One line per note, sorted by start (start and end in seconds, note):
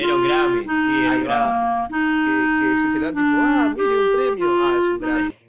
0.00 0.62 F4
0.65 1.26 D#4
1.26 1.88 A#3
1.89 3.12 D#4
3.12 3.75 D4
3.75 4.37 G4
4.37 4.99 F4
4.99 5.30 D#4